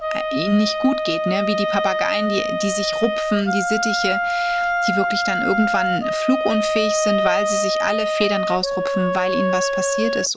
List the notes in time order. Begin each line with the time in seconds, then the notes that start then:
0.00 D#5
3.44 F5
6.00 D#5
8.61 C#5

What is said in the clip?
ihnen nicht gut geht, ne? wie die Papageien, die, die sich rupfen, die Sittiche, die wirklich dann irgendwann flugunfähig sind, weil sie sich alle Federn rausrupfen, weil ihnen was passiert ist.